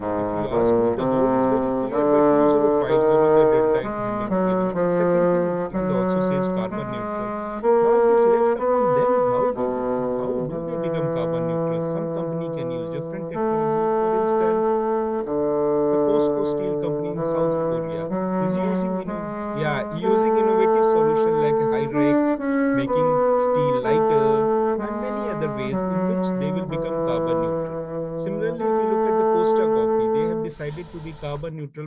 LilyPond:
\new Staff \with { instrumentName = "bassoon" } { \time 4/4 \tempo 4 = 63 gis,8 ais,8 c4 d4 dis4 | gis8 fis8 f4 fis4 gis4 | ais4 b4 b,4 e4~ | e2 a2 |
d2 e4 fis4 | gis4 a2 d'8 cis'8 | b4 a4 gis4 fis4 | e2 a2 | }